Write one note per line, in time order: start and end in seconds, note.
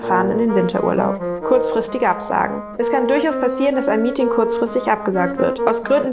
0.01 0.47 A#2
0.47 0.70 A#3
0.72 0.95 G#3
0.95 1.18 G3
1.18 1.40 F3
1.40 1.85 D#3
1.85 2.78 G#3
2.79 3.26 A#3
3.26 3.70 C4
3.70 4.17 C#4
4.18 4.64 A#3
4.64 5.11 G#3
5.12 5.35 C#4
5.36 5.57 C4
5.57 5.80 A#3
5.82 6.05 G#3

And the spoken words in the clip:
fahren in den Winterurlaub. Kurzfristige Absagen. Es kann durchaus passieren, dass ein Meeting kurzfristig abgesagt wird. Aus Gründen,